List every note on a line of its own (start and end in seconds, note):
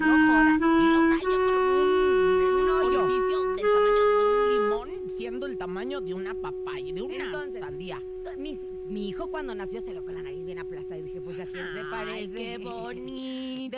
0.00 0.58 D#4
0.58 1.18 E4
1.21 3.59 F#4
3.59 4.79 G#4
4.79 13.18 F#4